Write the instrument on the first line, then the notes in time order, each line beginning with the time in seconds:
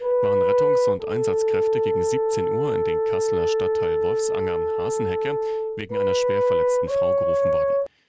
horn
0.00 B4
0.99 A4
5.90 B4
6.87 C#5